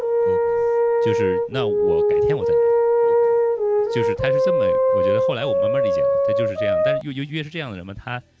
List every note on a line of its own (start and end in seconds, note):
0.00 1.49 A#4
1.51 2.38 G#4
2.38 3.57 A#4
3.57 3.86 G#4
3.86 4.16 A#4
4.18 5.37 C5
5.37 6.55 C#5
6.55 7.00 D#5